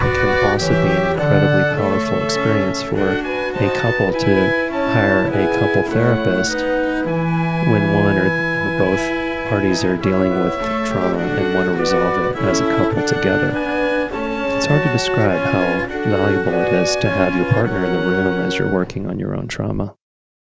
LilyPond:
<<
  \new Staff \with { instrumentName = "oboe" } { \time 4/4 \tempo 4 = 102 d''4 e''4 fis''4 e''4~ | e''4 fis''8 gis''8 a''4 gis''4 | a''4 gis''4 fis''2 | gis''1~ |
gis''4 e''2 fis''4 | d''4 e''4 fis''4 gis''4 | a''2 gis''4 fis''4 | gis''2 fis''2 | }
  \new Staff \with { instrumentName = "horn" } { \time 4/4 b'4 cis''4 d''4 cis''4~ | cis''4 a'8 b'8 c''8 b'4. | cis''4 gis'4 cis''4 b'4~ | b'1~ |
b'4 cis''2 a'4 | b'4 a'2 b'4 | cis''2~ cis''8 b'8 a'4 | d''4 cis''8 b'8 ais'2 | }
  \new Staff \with { instrumentName = "cello" } { \time 4/4 fis'4 g'4 a'2~ | a'4 fis'2 e'4~ | e'2. dis'4 | e'1~ |
e'2 a'8 g'8 fis'4~ | fis'4 e'4 d'2 | cis'4 fis'4 f'4 fis'4~ | fis'4 f'4 cis'2 | }
  \new Staff \with { instrumentName = "double bass" } { \time 4/4 b4 e4 d4 a4 | cis'4 d'4 dis'4 e'4 | cis'4 b4 a4 b4 | e2. e'4~ |
e'8 dis'8 cis'8 b8 a4 d'4 | b4 cis'4 d'4 b4 | a8 gis8 fis4 cis'4 d'8 cis'8 | b4 cis'4 fis2 | }
>>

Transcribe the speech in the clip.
It can also be an incredibly powerful experience for a couple to hire a couple therapist when one or, or both parties are dealing with trauma and want to resolve it as a couple together. It's hard to describe how valuable it is to have your partner in the room as you're working on your own trauma.